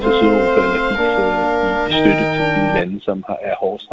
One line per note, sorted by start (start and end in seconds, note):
0.00 0.94 A3
0.00 0.94 C4
0.00 0.95 C5
0.00 1.90 F5
0.95 1.87 A#3
0.95 1.90 D4
0.95 2.81 A#4
1.87 2.80 D#3
1.87 2.36 D#4
1.87 2.81 G5
2.36 2.81 D4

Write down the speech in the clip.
til Sydeuropa eller gives øh, i, i støtte til de lande, som har, er hårdest